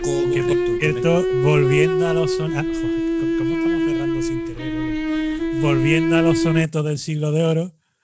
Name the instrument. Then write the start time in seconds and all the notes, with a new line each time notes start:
viola
0.00 F4
0.80 F#4
2.46 E4
4.58 D#4
5.39 E4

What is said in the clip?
Que por cierto, volviendo a los sonetos. ¿Cómo estamos cerrando sin querer, Lolo? Volviendo a los sonetos del siglo de oro,